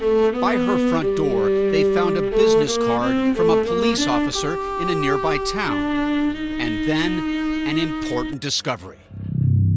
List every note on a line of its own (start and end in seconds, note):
0.00 0.33 A3
0.33 0.99 B3
1.02 2.32 G3
2.32 2.65 A3
2.67 3.01 A#3
3.01 3.34 C4
3.35 3.65 A3
3.65 3.97 A#3
3.97 4.30 D4
4.34 5.67 G4
5.67 6.34 D4
6.34 8.33 D#4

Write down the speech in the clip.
By her front door, they found a business card from a police officer in a nearby town. And then an important discovery.